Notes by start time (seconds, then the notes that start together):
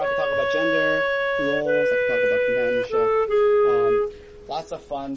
0.00 C#5
1.64 B4
2.89 A4
3.27 G#4